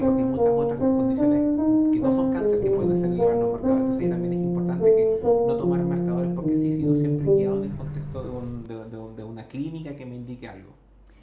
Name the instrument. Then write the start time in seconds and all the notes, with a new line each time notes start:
tuba
0.00 C4
0.37 A#3
0.80 C4
1.17 D4
1.57 D#4
2.01 C4
2.38 G#3
2.61 G3
2.81 F3
3.18 A#3
3.63 C4
4.00 F3
4.80 A3
5.23 A#3
5.62 F3
6.41 D#3
6.81 D3
7.25 G3